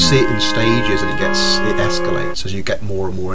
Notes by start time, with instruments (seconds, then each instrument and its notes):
0.00 bassoon G#3, clarinet D#4, oboe G#4, flute C5
1.16 bassoon G3, clarinet F4, flute C#5
1.75 bassoon F3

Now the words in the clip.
see it in stages, and it gets it escalates as you get more and more